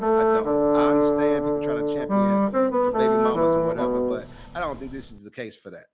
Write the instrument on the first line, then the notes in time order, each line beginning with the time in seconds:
bassoon
0.00 A3
0.43 D3
2.08 G3
2.52 C4
2.70 B3
2.92 A3
3.33 E3
3.75 B2